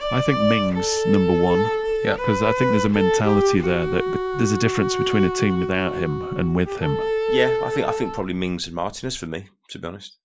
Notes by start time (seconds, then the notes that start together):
0.00 D5
0.75 A4
2.18 B4
2.93 A4
3.23 G4
3.62 F#4
6.64 G4
6.80 A4